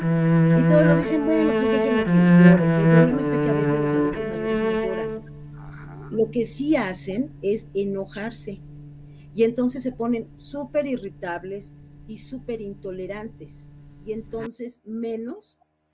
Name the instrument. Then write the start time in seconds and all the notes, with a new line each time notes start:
cello
0.00 E3
1.03 A3
2.05 F3
2.58 E3
3.09 D3
4.15 A3
5.17 D3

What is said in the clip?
Y todos lo dicen, bueno, pues déjenlo que llore, pero el problema está que a veces los adultos mayores no lloran. Lo que sí hacen es enojarse y entonces se ponen súper irritables, y súper intolerantes y entonces menos